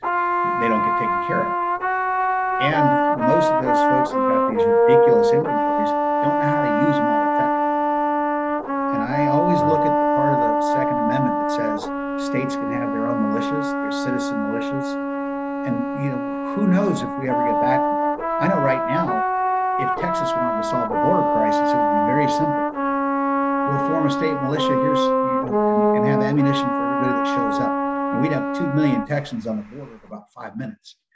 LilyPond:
\new Staff \with { instrumentName = "trombone" } { \time 4/4 \tempo 4 = 66 f'2 fis'4 d'8 dis'8 | d'8 c'8 ais4 d'2~ | d'4. cis'8 d'2~ | d'4 cis'2.~ |
cis'2. d'4 | e'4 fis'4 e'4 d'4~ | d'4 cis'2 c'4 | gis4 cis'2. | }